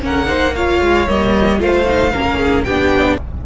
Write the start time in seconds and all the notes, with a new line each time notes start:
0.00 A#3 C#4 A#4 F#5
0.26 D#4 C5
0.55 F4 C#5 F5
0.81 G#3
1.07 G3 A#3 D#5
1.58 A3 F4 C5 F5
1.85 D#4
2.12 A#3 C#4 A#4
2.38 G#4
2.63 B3 D4 G4 G5